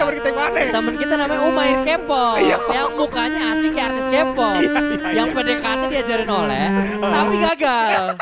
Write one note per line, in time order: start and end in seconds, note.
0.00 0.62 A#3
0.64 0.94 D#4
0.94 1.25 D4
1.27 1.87 C4
1.87 3.12 A#3
3.12 3.73 D#4
3.73 4.36 C4
4.36 4.99 D4
4.99 5.30 D#4
5.33 5.62 D4
5.62 5.93 C4
5.93 6.25 A#3
6.25 6.56 G#3
6.57 6.87 G3
6.87 7.49 G#3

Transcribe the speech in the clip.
temen kita yang mana Temen kita namanya Umair Kepo Iya. Yang mukanya asli kayak artis Kepo Iya, iya, Yang iya. PDKT diajarin oleh Tapi gagal